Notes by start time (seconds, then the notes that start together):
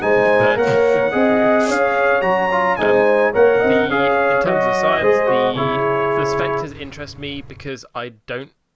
0.00 G#3 D#4 C5 G#5
0.54 A#3 A#4 C#5 F#5
1.11 C4 G#4 D#5
1.67 C#4 C#5 F5
2.21 F#3 F#4 A#5
2.51 F4
2.76 G#3 D#4 C5 G#5
3.32 A#3 A#4 C#5 F#5
3.59 C4 D#5
3.89 C#4 G#4 C#5 F5
4.43 F#3 F#4 D#5
5.00 G#3 G#4 C5
5.26 F#4
5.54 C#3 E4 G#4 C#5